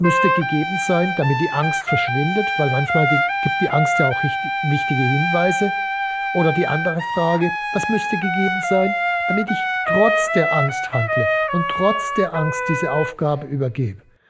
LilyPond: \new Staff \with { instrumentName = "trumpet" } { \time 4/4 \tempo 4 = 146 c''4 g''2 a''4 | g''8 f''8 g''2 f''4 | g''4 f''4 g''2~ | g''1~ |
g''4 ais''4 gis''2 | fis''4 f''2 fis''4 | dis''4 e''4 fis''8 e''8 dis''4 | cis''2 b'2 | }